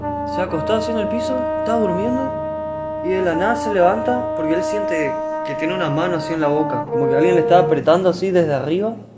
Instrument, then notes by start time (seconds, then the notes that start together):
trombone
0.00 D4
0.49 D#4
3.30 D4
3.80 D#4
6.39 D4
6.88 A#3